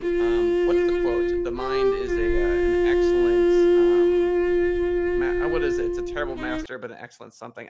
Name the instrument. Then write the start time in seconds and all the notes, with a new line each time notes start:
viola
0.02 F4
1.56 G4
2.06 F4
6.36 D#4